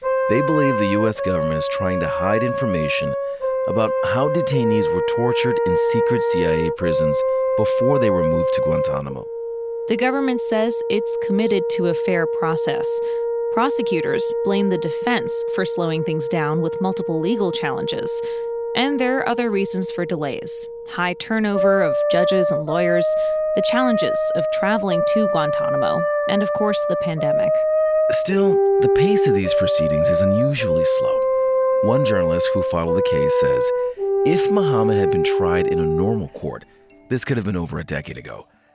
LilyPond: \new Staff \with { instrumentName = "horn" } { \time 4/4 \tempo 4 = 53 c''4 cis''2 c''4 | ais'2 c''2 | ais'1~ | ais'1~ |
ais'2. d''4 | dis''2 d''2 | dis''4 g'4 d''4 c''4~ | c''4 b'4 g'2 | }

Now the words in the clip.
they believe the U.S. government is trying to hide information about how detainees were tortured in secret CIA prisons before they were moved to Guantanamo. The government says it's committed to a fair process. Prosecutors blame the defense for slowing things down with multiple legal challenges. And there are other reasons for delays high turnover of judges and lawyers, the challenges of traveling to Guantanamo, and of course, the pandemic. Still, the pace of these proceedings is unusually slow. One journalist who followed the case says if Mohammed had been tried in a normal court, this could have been over a decade ago.